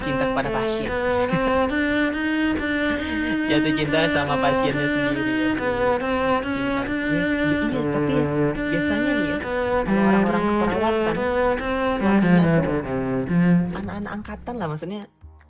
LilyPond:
\new Staff \with { instrumentName = "cello" } { \time 4/4 \tempo 4 = 140 c'4 a4 b4 c'4 | d'4 dis'4 d'4 dis'4~ | dis'4 d'4 c'4 d'4 | dis'4 b4 c'4 cis'4 |
d'2 d2 | d'2 b4 g4 | gis4 a4 b4 c'4 | g8 f8 e8 d8 c4 f4 | }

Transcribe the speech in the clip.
cinta kepada pasien. jatuh cinta sama pasiennya sendiri aduh cinta yes iya tapi ya biasanya nih ya kalau orang-orang keperawatan suaminya tuh anak-anak angkatan lah maksudnya.